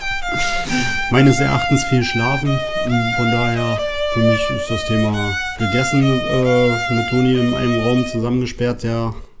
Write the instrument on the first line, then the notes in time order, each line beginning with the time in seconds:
violin
0.00 G5
0.21 F5
0.68 G5
1.13 F5
2.00 G5
2.45 D#5
2.89 F5
3.56 D#5
3.78 D5
4.66 D#5
5.13 F#5
5.59 F5
6.01 D#5
6.44 F5
7.34 D#5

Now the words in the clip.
Meines Erachtens viel schlafen. Von daher, für mich ist das Thema gegessen äh, mit Toni in einem Raum zusammengesperrt, der